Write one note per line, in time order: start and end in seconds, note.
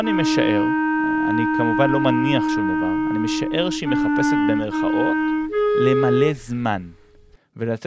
0.00 3.80 D#4
3.81 4.65 D4
4.67 5.49 D#4
5.49 6.33 G#4